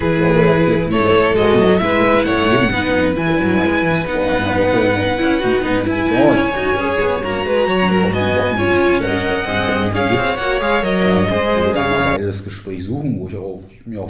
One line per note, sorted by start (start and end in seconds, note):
0.00 0.92 E3
0.00 1.35 E4
0.00 0.88 G#4
0.00 0.90 B4
0.90 1.35 A3
0.90 1.82 A4
0.90 1.35 C#5
1.35 1.57 G#3
1.35 1.78 F#4
1.35 1.78 D#5
1.57 1.80 F#3
1.78 2.24 G#3
1.78 2.69 E4
1.78 2.25 B4
1.78 2.22 E5
2.22 2.69 A3
2.22 2.70 C#5
2.22 3.13 F#5
2.71 3.16 B3
2.71 3.14 D#4
2.71 6.32 B4
3.14 3.39 E3
3.14 4.05 E4
3.14 4.06 G#5
3.39 3.61 F#3
3.62 3.82 G#3
3.82 4.05 E3
4.06 5.19 B3
4.06 5.17 D#4
4.06 5.87 F#5
5.17 5.42 C#4
5.17 5.39 E4
5.39 5.61 D#4
5.39 5.61 F#4
5.61 5.83 B3
5.61 5.83 D#4
5.83 6.51 E4
5.83 6.10 E4
5.89 7.23 G#5
6.10 6.28 D#4
6.28 6.50 C#4
6.28 7.46 C#5
6.54 6.74 D#4
6.54 6.77 F#4
6.74 6.96 C#4
6.74 7.20 G#4
7.00 7.22 B3
7.20 7.45 A#3
7.20 8.56 F#4
7.20 8.13 A#5
7.45 7.67 G#3
7.45 7.67 B4
7.67 8.12 F#3
7.67 7.89 C#5
7.89 8.12 A#4
8.12 8.56 B3
8.12 8.57 D#5
8.12 9.00 G#5
8.56 9.44 C#4
8.56 9.02 F4
8.56 9.02 C#5
9.00 9.45 A#4
9.00 9.94 D#5
9.00 9.91 F#5
9.44 9.89 C4
9.44 10.35 G#4
9.92 10.15 C#4
9.92 11.29 C#5
9.92 10.36 F5
10.16 10.38 C4
10.36 10.60 A#3
10.36 10.60 F#4
10.36 10.59 F#5
10.60 10.82 G#3
10.60 10.81 G#4
10.60 10.83 F5
10.81 11.27 F#3
10.81 11.26 A#4
10.81 11.73 D#5
11.29 11.74 G#3
11.29 12.17 G#4
11.29 11.75 C5
11.74 12.17 C#3
11.74 12.17 C#5
11.74 12.17 F5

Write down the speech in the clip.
Ich glaube, das hat sich jetzt in den letzten Wochen auch nicht wirklich ergeben. Ich meine, Dan war jetzt bis vor einer Woche noch aktiv in der Saison. Ich denke, dass jetzt in den, in den kommenden Wochen sich sicherlich dafür ein Termin ergibt, ähm, wo wir dann mal beide das Gespräch suchen, wo ich, auch, ich mich auch